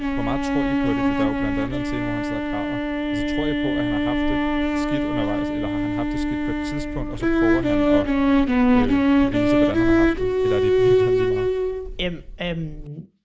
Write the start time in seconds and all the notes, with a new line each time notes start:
0.00 C#4
1.71 D4
7.21 E4
7.62 D4
8.05 C#4
8.47 B3
8.88 C#4
9.32 D4
9.73 E4
10.16 F#4